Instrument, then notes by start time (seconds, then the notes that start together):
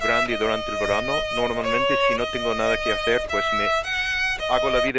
violin
0.00 E5
0.28 D#5
1.63 C#5
2.18 D#5
3.29 E5
3.83 F#5
4.39 D#5